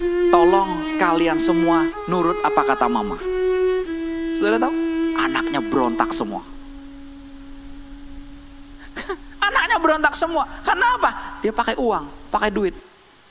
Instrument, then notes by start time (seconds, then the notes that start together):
viola
0.00 F4
0.62 D#4
1.29 E4
1.91 G#4
3.20 F#4
3.85 E4
6.39 C#4